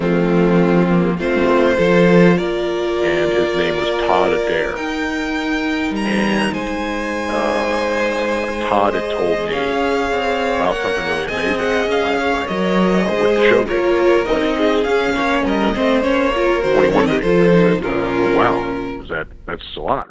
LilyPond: <<
  \new Staff \with { instrumentName = "violin" } { \time 4/4 \tempo 4 = 101 f'2 c''2 | d''1 | g''2 ais''4 gis''4~ | gis''2. dis''4 |
f''2 fis''4 gis''8 fis''8 | f''4 dis''2 cis''4 | dis''4 f''4 dis''4 cis''4 | c''8 cis''16 dis''16 c''4 ais'2 | }
  \new Staff \with { instrumentName = "violin" } { \time 4/4 c'2 f'4 a'4 | ais'1~ | ais'2. c''4~ | c''1 |
cis''2. dis''4~ | dis''8 cis''4. c''4 ais'4~ | ais'8 gis'4 cis''8 ais'8 c''4 ais'8~ | ais'8 a'16 g'16 a'4 f'2 | }
  \new Staff \with { instrumentName = "viola" } { \time 4/4 a4. ais8 c'4 f'4~ | f'1 | dis'1~ | dis'2. gis'4~ |
gis'2 ais'4 gis'4~ | gis'4 ais'4 gis'4 f'4 | dis'4 cis'4. c'8 cis'8 f'8 | fis'8 c'8 f'8 dis'8 cis'2 | }
  \new Staff \with { instrumentName = "cello" } { \time 4/4 f2 a4 f4 | ais1 | dis'2 g4 gis4~ | gis1 |
cis'4 c'4 ais4 c'4 | cis'4 fis4 gis4 ais4 | c'4 cis'8 ais8 g8 a8 ais4 | dis4 f4 ais,2 | }
>>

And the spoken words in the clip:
relations. He was with PR, and his name was Todd Adair. And uh, Todd had told me, "Wow, something really amazing happened last night uh, with the show ratings." I said, "What?" He goes, "You did 20 million, 21 million." I said, uh, "Oh wow, is that that's a lot,